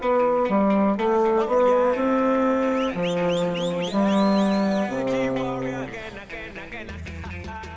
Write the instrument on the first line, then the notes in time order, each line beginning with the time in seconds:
bassoon
0.00 B3
0.49 G3
0.97 A3
1.47 B3
1.95 C4
2.95 F3
3.91 G3
4.88 C3